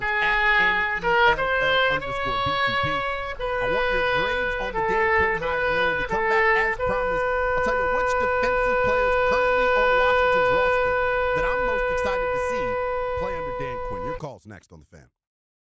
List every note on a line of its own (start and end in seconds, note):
0.00 1.01 G#4
1.02 1.35 A#4
1.37 2.00 C5
2.00 3.35 C#5
3.39 4.73 B4
4.73 5.40 A4
5.40 6.08 B4
6.09 6.76 A4
6.78 14.19 B4